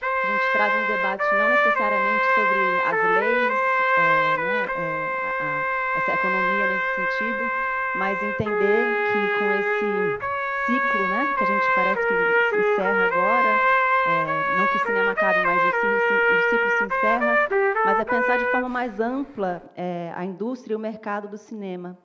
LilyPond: \new Staff \with { instrumentName = "trumpet" } { \time 4/4 \tempo 4 = 103 c''2 d''4 c''4~ | c''4 a'8 b'8 c''4. b'8 | c''1~ | c''2~ c''8 gis'4.~ |
gis'4. cis''2 c''8~ | c''8 ais'4 gis'8 ais'8 c''4.~ | c''8 cis''4 ais'8 dis''8 c''8 ais'4~ | ais'4 c''8 d''8 g'8 a'8 b'4 | }